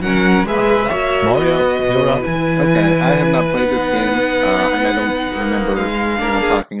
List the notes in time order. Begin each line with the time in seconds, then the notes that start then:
0.00 F#3 C#4 A#4 F#5
0.43 G#3 G#4 B4 E5
0.89 A#3 F#4 C#5
1.33 B3 B4 D#5
1.79 B2
2.20 E4 G#5
2.26 E3
3.52 B3 D#4 F#5
5.33 A#3
5.75 G#3 F5
6.16 A#3 D4 A#4
6.40 G#4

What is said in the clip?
man. Come on, Olaf. Mario, you're up. Okay, I have not played this game, uh, and I don't remember anyone talking